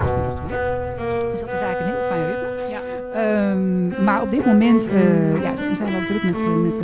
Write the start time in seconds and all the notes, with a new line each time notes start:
0.01 B2
0.49 B3
0.98 A#3
1.46 B3
3.90 C4
4.41 B3
4.62 A3
4.87 G3
5.37 C4
5.57 D4
5.87 E4
6.33 A3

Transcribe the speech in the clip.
uur s middags weer. Dus dat is eigenlijk een heel fijn ritme. Ja. Um, maar op dit moment uh, ja, zijn we ook druk met, uh, met de